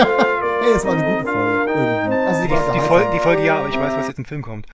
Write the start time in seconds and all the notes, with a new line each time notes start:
0.00 A3 F4 C5 F5
0.39 A#3 A#4 D5
0.83 C4 D#4 D#5
1.02 A4
1.21 D4 F4 A#4 F5
1.66 D#4 G5
2.05 C4 C5 A5
2.47 A#3 F4 D5 A#5
3.27 G3 G4
3.71 C4 E5